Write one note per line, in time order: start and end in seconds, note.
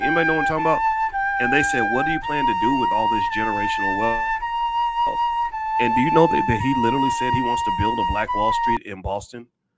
0.00 0.53 G5
0.56 1.11 A5
1.12 2.22 G5
2.22 3.29 A#5
3.29 4.39 A5
4.40 5.50 A#5
5.51 6.59 A5
6.59 8.24 A#5
8.26 8.52 B5
8.52 8.77 A#5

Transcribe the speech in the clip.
Anybody know what I'm talking about? and they said, "What do you plan to do with all this generational wealth?" And do you know that, that he literally said he wants to build a Black Wall Street in Boston?